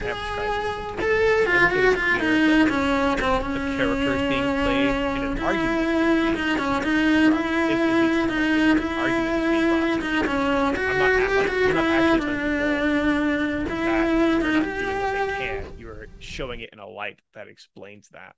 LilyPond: \new Staff \with { instrumentName = "cello" } { \time 4/4 \tempo 4 = 123 gis'2 a'4 f'8 fis'8 | f'8 dis'4 cis'4 c'8 cis'4~ | cis'2. e'4~ | e'4 dis'8 cis'8 dis'4 e'4~ |
e'4 dis'4 e'2~ | e'8 dis'8 cis'4 fis'4 g'8 fis'8 | e'4 d'2. | e'4. dis'8 g'2 | }